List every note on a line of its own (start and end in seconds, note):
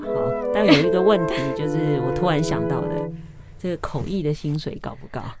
0.00 0.79 G#3
0.00 0.78 B3
0.00 0.80 B4
0.00 0.41 E5
0.41 0.80 D5
0.79 1.57 A3
0.79 1.59 E4
0.79 2.34 A4
0.79 1.57 C5
1.57 2.35 D3
1.57 2.34 F4
1.57 3.13 B4
2.34 3.16 E3
2.34 2.73 E4
2.34 3.12 G#4
2.73 3.12 D4